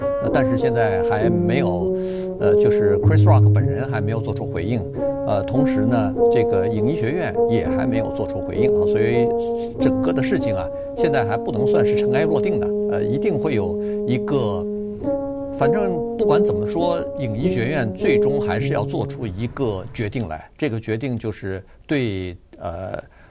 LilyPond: \new Staff \with { instrumentName = "tuba" } { \time 4/4 \tempo 4 = 100 cis'8 c'8 ais4 f4 fis4 | gis4 gis,4 cis2~ | cis16 cis'4 c'4 ais4 gis8.~ | gis16 ais8 c'8 cis'4 gis4 ais8.~ |
ais16 c'4 cis'4 ais4 gis8.~ | gis1~ | gis4 cis'4 ais4 gis4 | cis'4 fis4 gis4 cis4 | }